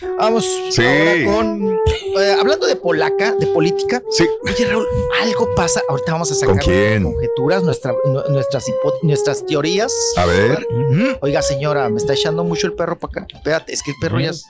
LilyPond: \new Staff \with { instrumentName = "horn" } { \time 4/4 \tempo 4 = 150 fis'2 b'4 e'4 | a'4 g'4. fis'8 g'4~ | g'2 a'4 b'4~ | b'2.~ b'8 g'8~ |
g'8 c''4 ais'2 c''8~ | c''8 cis''4 c''4 gis'4 fis'8 | gis'8 ais'4 b'4 ais'4 c''8 | cis''4 gis'2. | }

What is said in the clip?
vamos Sí. ahora con. eh, hablando de polaca, de política. Sí. Oye, Raúl, algo pasa. Ahorita vamos a sacar ¿Con conjeturas, nuestra- nu- nuestras, nuestras teorías. A ver. Oiga, señora, me está echando mucho el perro para acá. Espérate, es que el perro ya